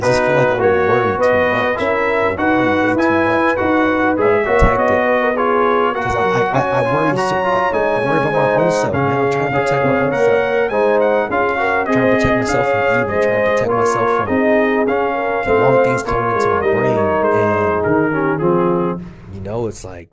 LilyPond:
<<
  \new Staff \with { instrumentName = "trumpet" } { \time 4/4 \tempo 4 = 101 b'4 cis''4 dis''4 e''4 | fis''4 gis''4 fis''4 e''4 | dis''4 cis''4 fis''4 gis''4 | ais''4 gis''4. fis''8 f''4~ |
f''4 fis''4 gis''8 fis''8 f''4 | dis''4 f''4 dis''4 cis''4 | dis''4 f''2 cis''4 | dis''8 cis''8 c''4 ais'4 gis'4 | }
  \new Staff \with { instrumentName = "horn" } { \time 4/4 fis'2 b'4 ais'4 | b'2.~ b'8 cis''8~ | cis''8 b'16 ais'16 gis'4 ais'4 cis''4~ | cis''2 c''4 gis'4 |
cis''2 c''4 gis'8 ais'8 | c''8 dis''8 cis''4 c''4 ais'4 | gis'4. ais'8 c''4 ais'4~ | ais'4. gis'4 g'8 f'4 | }
  \new Staff \with { instrumentName = "trombone" } { \time 4/4 dis'4 fis'2 e'4 | fis'4 e'4 fis'4 gis'8 fis'8~ | fis'4 f'4 fis'4. f'8 | fis'8 f'8 dis'8 cis'8 dis'4 cis'4 |
gis'4 ais'4 dis'4 f'8 fis'8 | gis'2. f'4 | dis'4 cis'4 c'4 f'4 | dis'2~ dis'8 cis'8 c'4 | }
  \new Staff \with { instrumentName = "tuba" } { \time 4/4 b4 ais4 b4 cis'4 | dis'4 e'4 dis'4 gis8 ais8 | b2 ais8 fis8 cis'4 | fis4 gis2 cis4 |
cis'8 c'8 ais4 gis4 cis'4 | c'4 cis'4 gis4 ais4 | c'4 cis'4 a4 ais8 gis8 | g4 gis4 dis4 f4 | }
>>